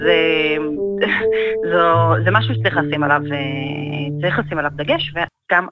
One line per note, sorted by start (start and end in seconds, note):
0.00 0.75 A3
0.75 1.14 G3
1.18 1.92 A3
1.92 2.70 A2
2.71 4.27 D3